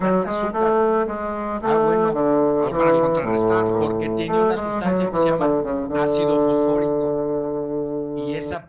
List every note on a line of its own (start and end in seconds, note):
0.00 0.25 F#3
0.25 0.52 G#3
0.53 1.06 A3
1.07 1.60 G#3
1.61 2.13 A3
2.13 2.66 D3
2.70 3.22 E3
3.22 4.27 A2
4.27 4.53 A3
4.55 4.82 G#3
4.83 5.10 F#3
5.11 5.38 E3
5.38 5.62 D3
5.62 5.88 C#3
5.88 8.55 D3